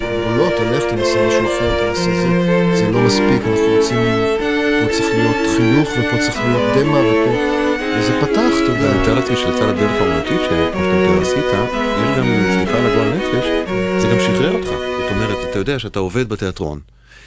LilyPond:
<<
  \new Staff \with { instrumentName = "violin" } { \time 4/4 \tempo 4 = 123 d''2 c''4 d''4 | c''2 ais'4 a'4 | e''4 fis''4 a''4. g''8 | fis''4 e''8 d''8 cis''4 fis''4~ |
fis''4 e''2 dis''4 | e''4 dis''4 cis''4 dis''4 | e''4 fis''4 e''4 dis''4 | cis''2 dis''2 | }
  \new Staff \with { instrumentName = "violin" } { \time 4/4 ais'2 c''4. ais'8~ | ais'4 a'4 g'8 f'8 e'4 | a'1~ | a'4 b'4 a'2 |
gis'2 fis'2 | gis'4 fis'8 gis'8 ais'4 b'4~ | b'4 ais'4 gis'4 fis'8 gis'8 | ais'2 b'2 | }
  \new Staff \with { instrumentName = "viola" } { \time 4/4 f'1~ | f'4. e'8 d'4 cis'4~ | cis'4 d'4 e'8 d'8 e'4 | d'4 b4 e'4 d'4 |
dis'4 e'4 cis'4 b4~ | b8 cis'8 dis'8 e'8 fis'2 | b8 cis'8 dis'8 cis'8 b8 cis'8 dis'8 e'8 | fis'1 | }
  \new Staff \with { instrumentName = "cello" } { \time 4/4 ais,4 ais4 a4 ais4 | f2 g4 a4~ | a4 d'4 cis'2 | d'4 gis4 a4 b4 |
c'4 cis'4 ais4 b4 | gis8 ais8 b4 fis4 b4 | gis4 fis4 gis8 ais8 b4 | fis2 b2 | }
>>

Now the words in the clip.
אמרו, לא, תלך, תנסה משהו אחר, תנסה זה. זה לא מספיק, אנחנו רוצים... פה צריך להיות חיוך, ופה צריך להיות דמע, ופה... וזה פתח, אתה יודע. ואני מתאר לעצמי שלצד הדרך האומנותית, שכמו שאתה מתאר עשית, יש גם, סליחה על הגועל נפש, כן. זה גם שחרר אותך. זאת אומרת, אתה יודע שאתה עובד בתיאטרון.